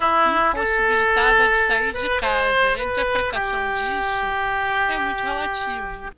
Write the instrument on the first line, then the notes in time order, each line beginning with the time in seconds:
oboe
0.00 E4
0.55 A4
1.93 B4
2.22 C5
2.78 B4
3.33 G4